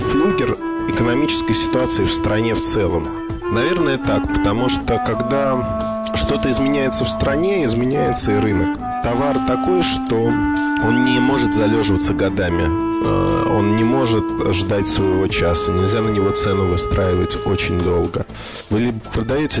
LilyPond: \new Staff \with { instrumentName = "clarinet" } { \time 4/4 \tempo 4 = 106 fis'4 e'2.~ | e'2 f'4 cis'8 d'8 | cis'8 b8 a2.~ | a2 b8 c'8 d'8 b8 |
c'2 d'2~ | d'2 e'2~ | e'2 dis'4 gis'4~ | gis'1 | }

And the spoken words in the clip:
флюгер экономической ситуации в стране в целом. Наверное, так, потому что когда что-то изменяется в стране, изменяется и рынок. Товар такой, что он не может залеживаться годами. Э, он не может ждать своего часа. Нельзя на него цену выстраивать очень долго. Вы либо продаете,